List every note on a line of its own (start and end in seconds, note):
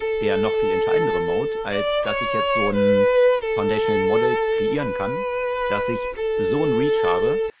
0.00 1.69 A4
1.72 2.05 D5
2.05 2.73 C#5
2.73 3.41 B4
3.41 4.77 A4
4.77 6.14 B4
6.16 7.50 A4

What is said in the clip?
der noch viel entscheidendere Mode, als dass ich jetzt so ein Foundational Model kreieren kann, dass ich so ein Reach habe,